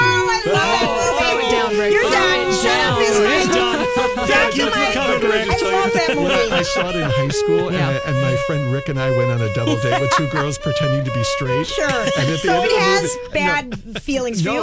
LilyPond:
\new Staff \with { instrumentName = "violin" } { \time 4/4 \tempo 4 = 144 fis'4 gis'8 ais'8 b'4 ais'4 | gis'4 fis'2 gis'4 | fis'4 b'4 cis''4 dis''4 | cis''8 gis'8 ais'2 cis''8 c''8 |
cis''8 dis''8 c''8 gis'4 cis''4.~ | cis''4. c''4 cis''4.~ | cis''4. d''4 cis''4 b'8 | cis''2 b'2 | }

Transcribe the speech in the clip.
Oh, I love that Throw movie. it down, Rick. You're Throw done. it Shut up, down. his mic. Done. Thank you, you Mike. coming, I Rick. I love that movie. I, I saw it in high school, Yeah. and, I, and my friend Rick and I went on a double date with two girls pretending to be straight. Sure. And at the so end it of the has movie, bad feelings No, for no,